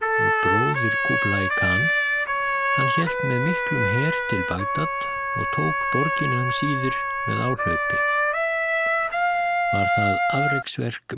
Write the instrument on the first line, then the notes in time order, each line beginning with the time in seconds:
trumpet
0.01 A4
0.74 C#5
1.49 D5
2.26 C#5
3.06 B4
4.58 C#5
7.57 D5
8.33 E5
9.11 F5